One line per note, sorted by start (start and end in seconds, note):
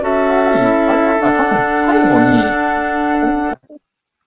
0.00 1.18 C#4
0.00 0.59 F#4
0.00 3.53 A4
0.00 1.21 E5
0.61 1.19 E4
1.19 3.53 D4
1.19 3.53 F#5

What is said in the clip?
はい。あれなんか多分最後に、今後、